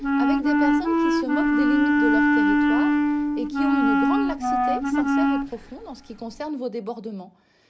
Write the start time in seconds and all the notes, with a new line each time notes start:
0.00 C#4
0.41 D4
0.81 E4
1.25 D4
3.51 C#4
4.38 B3
4.80 C#4
4.92 D4
5.01 C#4